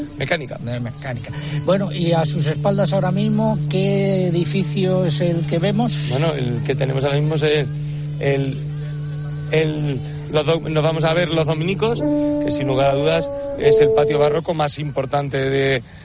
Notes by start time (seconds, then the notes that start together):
0.00 D3
11.99 D4
12.77 C#4
13.61 A3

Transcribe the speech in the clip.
mecánica. De mecánica. Bueno, y a sus espaldas ahora mismo, ¿qué edificio es el que vemos? Bueno, el que tenemos ahora mismo es el, el, el- los do- nos vamos a ver los dominicos, que sin lugar a dudas es el patio barroco más importante de,